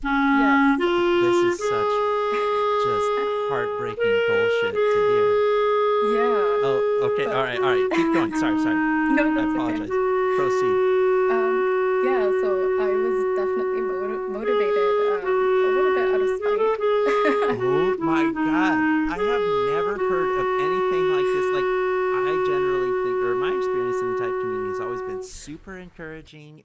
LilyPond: \new Staff \with { instrumentName = "clarinet" } { \time 4/4 \tempo 4 = 76 cis'4 f'4 gis'2~ | gis'4 ais'4 gis'2~ | gis'4. fis'8 e'8 dis'4.~ | dis'8 fis'2.~ fis'8~ |
fis'2~ fis'16 gis'4 fis'8.~ | fis'8. gis'16 a'16 gis'4 fis'8 e'8 dis'8.~ | dis'16 gis'4 fis'2~ fis'8.~ | fis'1 | }